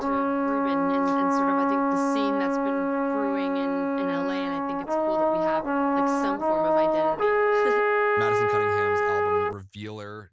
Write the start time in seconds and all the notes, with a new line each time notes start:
0.00 C#4
4.86 D#4
5.63 C#4
6.39 D#4
7.18 G#4